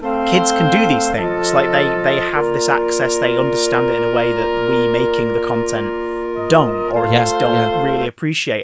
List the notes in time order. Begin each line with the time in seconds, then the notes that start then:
0.00 A3 C4 C5 F5
1.16 F3 F4 A4 D#5
2.32 A#3 A#4 D5
6.34 D#5
6.92 A3 C5 F5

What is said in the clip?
kids can do these things. Like they they have this access. They understand it in a way that we making the content don't, or at Yeah, least don't yeah. really appreciate.